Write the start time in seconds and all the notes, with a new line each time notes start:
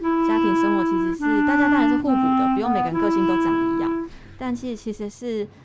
0.00 E4
1.17 D4
2.03 C4
2.60 B3
2.91 E4